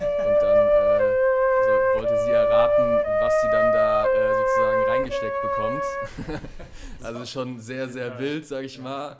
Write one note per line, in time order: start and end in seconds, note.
0.00 0.98 D5
0.98 2.00 C5
2.02 3.03 D5
3.03 4.04 D#5
4.04 5.05 C5
5.09 6.11 C#5